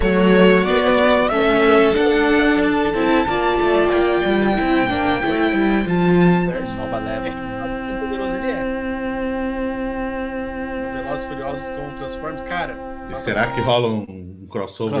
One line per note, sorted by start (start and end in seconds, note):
0.00 0.67 F#3
0.00 0.64 A3
0.00 1.31 F#4
0.00 0.63 C#5
0.63 1.30 B3
0.63 1.29 B3
0.63 1.28 D5
1.28 1.94 A3
1.28 1.94 C#4
1.28 3.27 A4
1.28 1.93 E5
1.94 2.92 D4
1.94 2.93 D4
1.94 2.61 F#5
2.63 3.92 A5
2.93 3.26 C4
2.93 3.27 E4
3.26 3.59 A#3
3.26 4.55 F4
3.26 4.58 D5
3.61 3.89 A3
3.89 4.21 A#3
3.89 5.87 G5
4.25 4.57 G3
4.55 4.90 C4
4.55 4.87 E4
4.55 13.37 C5
4.88 5.22 A#3
4.88 5.21 D4
5.22 5.52 A3
5.22 5.85 E4
5.52 5.85 G3
5.85 6.51 F3
5.85 6.50 F4
5.85 6.51 A5
6.50 13.68 C4
6.50 13.67 E4
6.50 13.68 G5
13.37 13.68 A#4